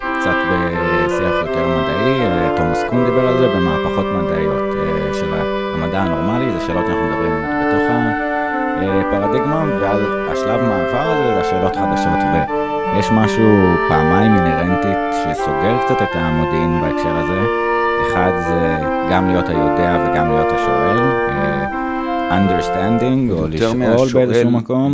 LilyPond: <<
  \new Staff \with { instrumentName = "flute" } { \time 4/4 \tempo 4 = 83 c''4. d''8 e''4 f''4 | e''4 d''2.~ | d''16 e''4 cis''4 fis''4.~ fis''16~ | fis''16 d''2 e''4 fis''8.~ |
fis''16 g''4 a''4 ais''4 g''8.~ | g''16 f''4 g''4 a''4.~ a''16 | ais''4 g''2 f''4~ | f''4 g''4. f''4. | }
  \new Staff \with { instrumentName = "oboe" } { \time 4/4 g'4 a'8 b'8 c''4. b'8 | c''2 b'2~ | b'4~ b'16 a'2~ a'8.~ | a'16 g'8 a'8 b'4 c''4.~ c''16~ |
c''16 b'4 d''2~ d''8.~ | d''4~ d''16 c''2 d''8.~ | d''2 c''8 ais'8 a'4 | d''2 c''2 | }
  \new Staff \with { instrumentName = "clarinet" } { \time 4/4 e'4 f'4 g'4 f'4 | g'1~ | g'16 e'2 d'4.~ d'16~ | d'4~ d'16 g'2 a'8.~ |
a'16 d'4 a'4 g'4.~ g'16~ | g'16 a'4 g'4 f'4.~ f'16~ | f'4. e'16 d'16 e'4 f'4~ | f'2 e'4 a'4 | }
  \new Staff \with { instrumentName = "bassoon" } { \time 4/4 c'4 f4 c4 d4 | e8 f8 g2.~ | g16 gis4 a4 d4 d'8 c'16~ | c'16 b8 a8 g4 c'4 a8.~ |
a16 g4 d8 fis8 g8 a8 ais8 c'16~ | c'16 d'4 e'4 f'4 d'8. | ais4. b8 c'8 cis'8 d'8 c'8 | ais8 a8 ais8 g8 c'4 f4 | }
>>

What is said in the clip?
קצת בשיח יותר מדעי, אה, תומאס קון דיבר על זה במהפכות מדעיות אה, של המדע הנורמלי, זה שאלות שאנחנו מדברים עוד בתוך הפרדיגמה, ואז השלב מעבר הזה זה השאלות חדשות, ויש משהו פעמיים אינהרנטית שסוגר קצת את המודיעין בהקשר הזה. אחד זה גם להיות היודע וגם להיות השואל. אה, understanding, או לשאול באיזשהו מקום.